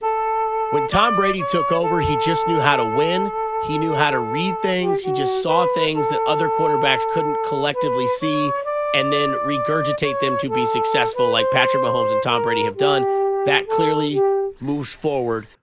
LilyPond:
\new Staff \with { instrumentName = "saxophone" } { \time 4/4 \tempo 4 = 132 a'2 d''4 cis''4 | a'1~ | a'2~ a'8 g'8 fis'4 | b'4 a'2.~ |
a'4 b'4 cis''4 d''4~ | d''2 cis''4 a'4~ | a'8 b'8 c''2 ais'4 | g'2 a'4 g'4 | }